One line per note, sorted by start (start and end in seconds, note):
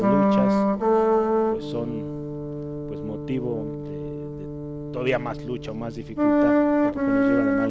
0.00 0.77 G3
0.79 1.55 A3
1.55 6.16 D3
6.16 6.93 D4
6.94 7.70 C#4